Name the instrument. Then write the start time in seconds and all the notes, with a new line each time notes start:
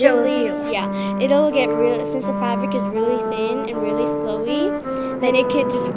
bassoon
0.02 D4
0.75 G3
1.48 D3
2.21 G3
2.93 A3
3.71 D3
4.45 D4
4.82 C4
5.19 B3